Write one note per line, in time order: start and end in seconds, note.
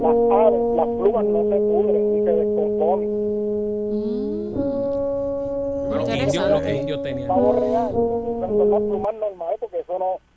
0.00 1.13 A#3
1.13 4.53 G#3
4.55 7.34 C#4
7.34 7.90 B3
7.93 8.47 A#3
8.47 9.04 G#3